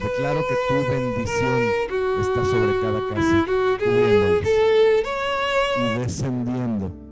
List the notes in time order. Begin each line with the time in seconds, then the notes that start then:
0.00 B4
1.25 A#4
1.89 F#4
3.16 E4
3.47 F#4
3.79 G#4
4.44 A4
5.04 C#5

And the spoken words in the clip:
Declaro que tu bendición está sobre cada casa, cubriéndoles y descendiendo